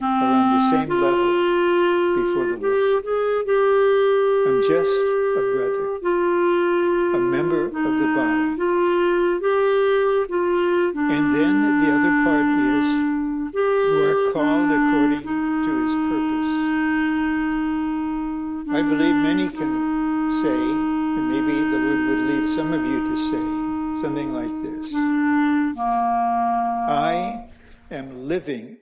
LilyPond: \new Staff \with { instrumentName = "clarinet" } { \time 4/4 \tempo 4 = 70 c'4 f'2 g'8 gis'8 | g'2. f'4~ | f'4 dis'4 f'4 g'4 | f'8. d'2. g'16~ |
g'8. d'4 dis'2~ dis'16~ | dis'4.~ dis'16 d'4 dis'4~ dis'16~ | dis'1~ | dis'4 d'4 ais2 | }